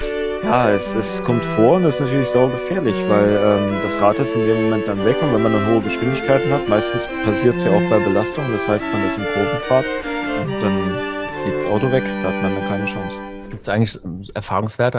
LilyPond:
<<
  \new Staff \with { instrumentName = "violin" } { \time 4/4 \tempo 4 = 142 d''2. e''4 | d''2~ d''8. cis''4 d''16~ | d''8. e''4 cis''2 d''16~ | d''8. e''4 f''2 g''16~ |
g''4.~ g''16 a''2 g''16~ | g''8. a''4 f''4 fis''4 f''16~ | f''8. ais''4 a''4.~ a''16 g''8~ | g''1 | }
  \new Staff \with { instrumentName = "violin" } { \time 4/4 a'4 b'2.~ | b'2~ b'8. ais'4 b'16~ | b'4.~ b'16 a'2 g'16~ | g'4.~ g'16 f'8 g'8 a'4 d''16~ |
d''8. c''2.~ c''16~ | c''8 d''16 e''4 d''4. c''8 ais'16~ | ais'16 c''8 d''2 c''4 b'16~ | b'1 | }
  \new Staff \with { instrumentName = "viola" } { \time 4/4 fis'2 g'2 | fis'1~ | fis'8. e'2. d'16~ | d'8. c'2 f'4~ f'16~ |
f'8. e'4 f'2 g'16~ | g'8. e'4 a'4 ais'4 d'16~ | d'8. g'2 fis'4 d'16~ | d'1 | }
  \new Staff \with { instrumentName = "cello" } { \time 4/4 d'4 b4 g8 fis8 e4 | b2~ b8. fis4 b16~ | b16 a8 gis4 a2 b16~ | b8. c'4 a4 d'8 c'8 ais16~ |
ais8. c'4 f4 f'4 e'16~ | e'8. cis'4 d'4 dis'4 ais16~ | ais16 a8 g4 d'4 d4 g16~ | g1 | }
>>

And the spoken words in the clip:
ja, es, es kommt vor und das ist natürlich saugefährlich, weil ähm, das Rad ist in dem Moment dann weg und wenn man dann hohe Geschwindigkeiten hat, meistens passiert es ja auch bei Belastung, das heißt, man ist in Kurvenfahrt und dann fliegt das Auto weg, da hat man dann keine Chance. Gibt es eigentlich ähm, Erfahrungswerte?